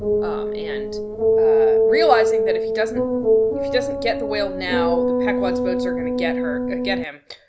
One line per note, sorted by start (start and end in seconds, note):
0.00 1.18 G#3
1.18 2.94 A3
2.94 3.22 B3
3.22 3.50 A3
3.50 4.68 C#4
4.70 7.04 B3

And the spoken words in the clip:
um, and uh, realizing that if he doesn't if he doesn't get the whale now, the Pequod's boats are going to get her uh, get him.